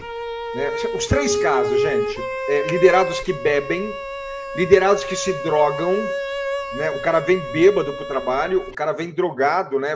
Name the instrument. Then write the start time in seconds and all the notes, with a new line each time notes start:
violin
0.00 A#4
1.08 G#4
2.15 C5
3.27 C#5